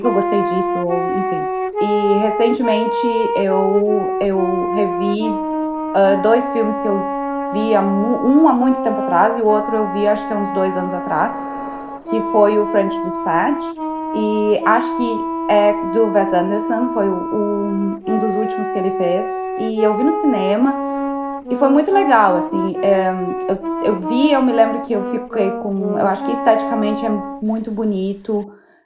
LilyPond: \new Staff \with { instrumentName = "saxophone" } { \time 4/4 \tempo 4 = 70 f'4 fis'4 gis'4 ais'4 | gis'8 fis'8 f'4 dis'4 cis'4~ | cis'2 c'4 cis'4~ | cis'2 e'2 |
dis'4 e'2.~ | e'4 fis'2 gis'4 | cis'4 b8 cis'8 dis'16 e'16 fis'4 e'8 | dis'8 cis'8 b8 ais8 gis8 cis'4. | }